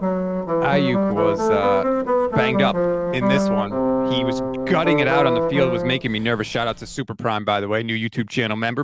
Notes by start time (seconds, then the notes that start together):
0.00 F#3
0.46 E3
0.70 F#3
0.92 G3
1.14 E3
1.36 A3
1.60 B3
1.81 C4
2.05 B3
2.31 A3
2.52 G3
2.72 F3
3.20 G3
3.69 C3
4.82 D3
5.07 E3
5.53 F3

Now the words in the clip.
Aiyuk was uh, banged up in this one. He was gutting it out on the field, was making me nervous. Shout out to Super Prime, by the way, new YouTube channel member.